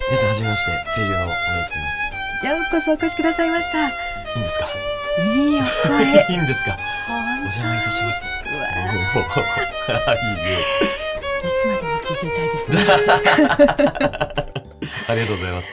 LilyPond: \new Staff \with { instrumentName = "violin" } { \time 4/4 \tempo 4 = 142 c''4 f''4 e''4 f''4 | gis''4 g''2 f''4~ | f''2 dis''4 d''4~ | d''4 dis''4 f''4 g''4 |
gis''2 f''4. fis''8 | gis''4 fis''4 f''4 dis''4 | f''8 dis''8 cis''4 dis''8 cis''8 c''4 | ais'8 c''16 cis''16 ais'4 gis'2 | }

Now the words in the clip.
皆さん、はじめまして。声優の小野由紀と言います。ようこそお越しくださいましたいいんですか？いいお声 いいんですか？お邪魔いたします。いいえ。いつまでも聞いていたいですねありがとうございます。